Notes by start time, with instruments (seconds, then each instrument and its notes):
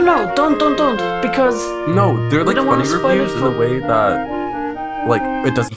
0.00 tuba C#4, clarinet F4, oboe G#4, flute F5
0.26 clarinet F#4, oboe A#4
0.47 tuba G#3, clarinet G#4, oboe C5, flute D#5
0.75 tuba F#3
0.95 tuba F3, clarinet A4, flute F5
1.42 tuba A#3, clarinet F4, oboe A#4, flute D5
1.91 tuba A#2
2.14 flute D#5
2.37 tuba D#3, clarinet G4
3.78 tuba A#3, clarinet D4, flute F5
4.01 tuba C4, clarinet D#4
4.24 tuba D4, clarinet F4, flute G#5
4.51 tuba A#3, clarinet D4
4.73 clarinet D#4, tuba D#4, flute G5
4.97 tuba D4
5.18 tuba C4, oboe C5
5.45 flute G#5